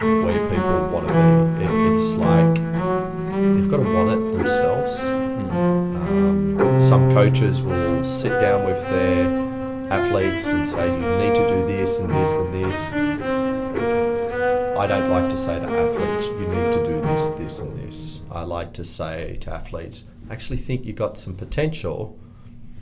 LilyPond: \new Staff \with { instrumentName = "double bass" } { \time 4/4 \tempo 4 = 109 a8 gis8 fis4 e4 a4 | e4 fis4 g4 a4 | b4 c'4 f4 g4 | c2 c'4 b4 |
c'2 f'8 e'8 d'8 c'8 | ais2 dis4 dis'8 d'8 | c'4 ais4 b4 c'4~ | c'8 ais8 gis4 ais4 dis4 | }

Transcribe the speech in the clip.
where people want to be. It, it's like they've got to want it themselves. Mm. Um, some coaches will sit down with their athletes and say, you need to do this and this and this. I don't like to say to athletes, you need to do this, this, and this. I like to say to athletes, I actually think you got some potential.